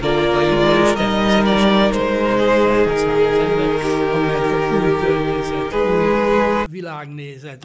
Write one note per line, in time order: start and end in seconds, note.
0.00 0.48 A#3
0.00 0.97 F4
0.00 2.37 A#4
0.00 0.96 D5
0.49 0.95 G#3
0.95 1.90 G3
0.95 6.66 D#4
0.95 1.43 D#5
1.45 1.91 D5
1.91 2.85 G#3
1.91 2.87 C5
2.37 3.80 G#4
2.85 5.71 D#3
2.85 5.71 A#4
3.82 5.71 G4
5.71 6.66 G#3
5.71 6.66 G#4
5.71 6.66 B4